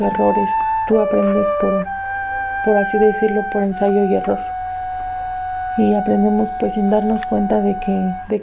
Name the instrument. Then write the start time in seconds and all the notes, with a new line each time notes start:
flute
0.00 A5
0.91 D5
1.84 G5
3.65 F#5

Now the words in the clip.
errores. Tú aprendes por, por así decirlo, por ensayo y error. Y aprendemos pues sin darnos cuenta de que, de